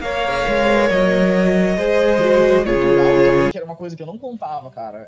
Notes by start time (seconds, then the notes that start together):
0.00 A#3 A#4 C#5 F5
0.47 G#3
0.90 F#3 D#5
1.77 G#3 G#4 C5
2.20 F#4
2.65 C#3 F4 G#4 C#5